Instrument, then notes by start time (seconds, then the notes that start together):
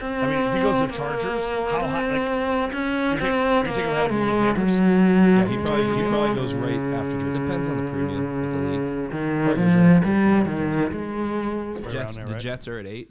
cello
0.00 C4
0.89 A#3
1.80 C4
2.72 C#4
3.19 C4
3.65 A#3
4.10 G#3
4.56 F#3
5.46 G#3
6.37 C#3
9.11 D#3
9.56 F3
10.04 G3
10.45 D#3
10.91 G#3